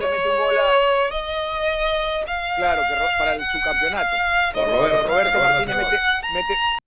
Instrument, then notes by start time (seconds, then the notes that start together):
violin
0.00 C#5
1.11 D#5
2.26 F5
3.38 F#5
3.96 F5
4.54 D#5
5.09 F5
5.67 F#5
6.22 A#5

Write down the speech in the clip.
le mete un gol a. Claro, que para el subcampeonato. Con Roberto. Roberto Roberto Martínez mete, mete